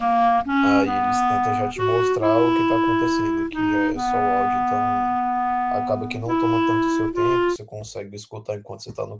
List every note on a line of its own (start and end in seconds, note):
0.00 0.43 A#3
0.45 0.85 C#4
0.85 1.72 B3
1.76 2.19 F#4
2.19 3.50 E4
3.51 3.94 D#4
3.94 6.24 B3
6.26 7.13 E4
7.13 7.56 F4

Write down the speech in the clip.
Aí eles tentam já te mostrar o que tá acontecendo, que já é só o áudio, então acaba que não toma tanto o seu tempo, você consegue escutar enquanto você tá no